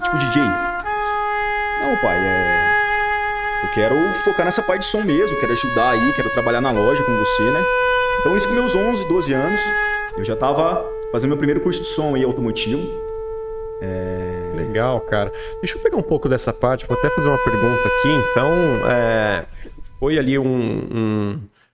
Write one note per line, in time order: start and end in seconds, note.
0.00 0.83 F4
0.83 5.06 G#4
5.07 6.74 C#5
6.74 9.28 B4
9.31 10.11 G#4
10.11 16.87 A4
16.88 19.42 B4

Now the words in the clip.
tipo DJ? Não, pai, é. Eu quero focar nessa parte de som mesmo, quero ajudar aí, quero trabalhar na loja com você, né? Então, isso com meus 11, 12 anos, eu já estava fazendo meu primeiro curso de som aí automotivo. É... Legal, cara. Deixa eu pegar um pouco dessa parte, vou até fazer uma pergunta aqui. Então, é... foi ali um, um,